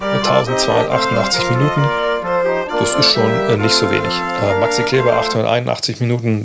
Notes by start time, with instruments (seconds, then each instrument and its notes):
0.00 bassoon G3, trombone G4, trumpet A#4, violin D5
0.21 trombone F4, trumpet A4
0.44 bassoon C4, trombone D#4, trumpet G4, violin D#5
0.67 bassoon A#3, trombone D4
0.88 bassoon A3, trombone C4, trumpet C5, violin F5
1.10 bassoon G3
1.32 bassoon F3, trumpet A#4
1.38 trombone F4
1.54 trumpet A4, violin D#5
1.75 bassoon A#3, trumpet A#4, violin D5
2.21 bassoon F3, trumpet A4, violin C5
2.44 trombone D#4, trumpet G4
2.66 bassoon A#3, trombone D4, trumpet F4, violin D5
2.90 bassoon A3, trombone C4
3.12 bassoon G3, trombone A#3, trumpet G4, violin E5
3.58 bassoon A3, trombone C4, trumpet F4, violin F5
4.02 bassoon F3, trumpet A4
4.47 bassoon A#3, trombone D4, trumpet A#4
4.92 bassoon A3, trombone F4, trumpet C5